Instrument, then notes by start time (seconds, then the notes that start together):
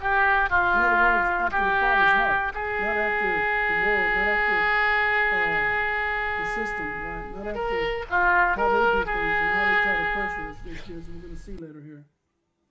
oboe
0.00 G4
0.50 F4
1.51 G4
2.54 G#4
7.54 A#4
8.09 F4
8.57 A#4
9.05 G#4